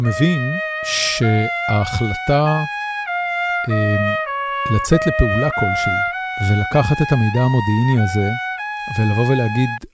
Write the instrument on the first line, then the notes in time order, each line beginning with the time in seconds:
trumpet
0.03 D#5
1.22 F5
1.80 F#5
2.45 G#5
3.06 F5
3.69 D#5
4.26 C#5
4.90 D#5
5.52 F5
6.13 F#5
6.73 G#5
7.34 A#5
7.96 F#5
8.58 G#5